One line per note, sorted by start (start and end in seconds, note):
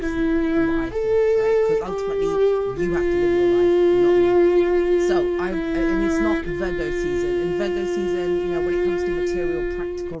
0.00 0.91 E4
0.91 1.83 A4
1.87 2.77 G4
2.77 5.51 F4
5.51 6.43 E4
6.44 10.14 F4